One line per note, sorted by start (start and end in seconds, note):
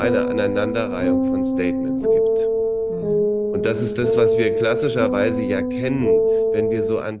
0.00 1.00 B3
1.00 2.00 C4
2.01 3.00 A3
3.00 4.00 G#3
4.01 4.99 A3
4.99 5.99 B3
6.02 7.01 A3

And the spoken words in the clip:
eine Aneinanderreihung von Statements gibt. Mhm. Und das ist das, was wir klassischerweise ja kennen, wenn wir so an